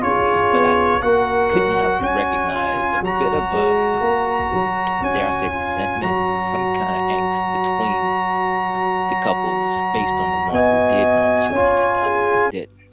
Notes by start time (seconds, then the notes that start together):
0.00 C#4 F4 G#4 C#5
0.52 B3
1.01 A#3 F#4 A#4 F#5
1.53 F#3
2.00 C#4 C#5 G#5
2.53 F4
3.01 F#3 F#4 A#5
3.52 G#3
4.00 A#3
4.53 F#3
5.01 C#4 G#5
5.52 F4
6.02 F#3 F#4 A#5
10.51 B3 D#5 G#5
11.50 C#4 F4 C#5
12.02 G#4